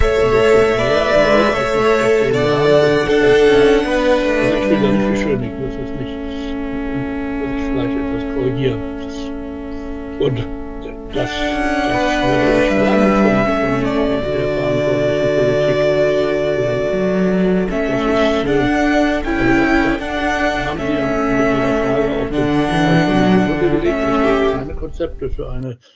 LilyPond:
<<
  \new Staff \with { instrumentName = "violin" } { \time 4/4 \tempo 4 = 78 e''2. fis''4~ | fis''2 e''2~ | e''1~ | e''2~ e''8 fis''4.~ |
fis''8 e''4. d''2~ | d''2. e''4 | fis''4 g''4 fis''4 e''4~ | e''4 fis''2 e''4 | }
  \new Staff \with { instrumentName = "violin" } { \time 4/4 cis''4 d''4 cis''4 d''4 | a'4 b'2 a'4~ | a'1~ | a'2.~ a'8 b'8~ |
b'4. a'2~ a'8~ | a'1~ | a'1~ | a'2.~ a'8 g'8 | }
  \new Staff \with { instrumentName = "viola" } { \time 4/4 a'4 b'4 a'2 | d'2. cis'4~ | cis'1~ | cis'2~ cis'8 d'4.~ |
d'4. cis'4 fis'4.~ | fis'2. cis'4 | d'4 e'4 d'4 cis'4~ | cis'4 d'2 cis'4 | }
  \new Staff \with { instrumentName = "cello" } { \time 4/4 a4. gis8 a4 d4 | d'8 cis'8 b8 a8 g4 a4~ | a1~ | a2~ a8 d'8 cis'8 b8 |
a8 g4 a4 d4.~ | d2 fis4 a4 | d'4 cis'4 d'4 a4~ | a4 d8 e8 fis8 d8 a4 | }
>>